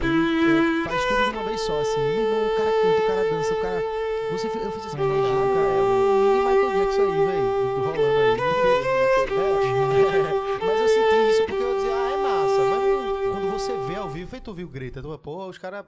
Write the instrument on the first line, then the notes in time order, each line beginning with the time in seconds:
violin
0.02 E4
0.89 B4
1.34 A4
4.96 G4
7.95 A4
8.38 B4
8.82 C5
9.28 G4
10.60 A4
11.50 G4